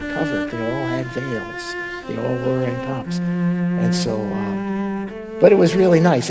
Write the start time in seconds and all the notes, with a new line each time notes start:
0.00 D4
0.50 E4
1.02 F4
2.02 C4
3.05 F3
4.06 G3
5.08 A3